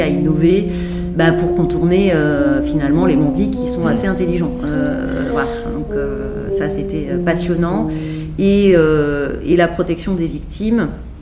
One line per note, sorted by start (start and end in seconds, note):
0.00 1.18 F3
1.18 2.35 F4
2.35 2.94 D4
2.95 3.53 C4
3.53 4.71 B3
4.72 5.28 C4
5.28 5.87 A#3
5.87 6.45 G#3
6.46 7.05 G3
7.07 7.66 F3
7.66 8.25 D#3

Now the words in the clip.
à innover, bah, pour contourner finalement les mondis qui sont mm. assez intelligents. voilà, donc ça c'était passionnant et, et la protection des victimes